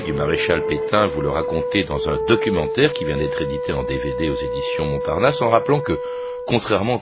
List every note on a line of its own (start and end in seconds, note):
0.00 0.94 A4
0.94 1.87 B4
1.87 2.80 A4
2.80 6.55 B4